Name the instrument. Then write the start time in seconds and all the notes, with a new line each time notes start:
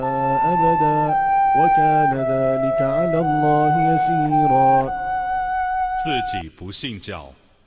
flute
0.00 A5
1.07 G5
2.15 E5
3.20 F#5
4.29 G5
4.85 F#5